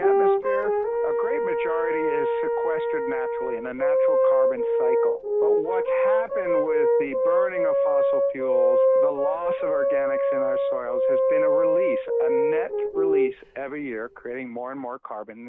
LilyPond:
\new Staff \with { instrumentName = "horn" } { \time 4/4 \tempo 4 = 144 g'4 c''8 gis'8 ais'2~ | ais'1~ | ais'4 c''2 ais'4~ | ais'8 gis'4 ais'8 c''4 cis''8 c''8 |
ais'4 c''4 cis''2 | c''2 cis''8 c''8 cis''4~ | cis''2 c''2~ | c''4 ais'4. gis'8 g'4 | }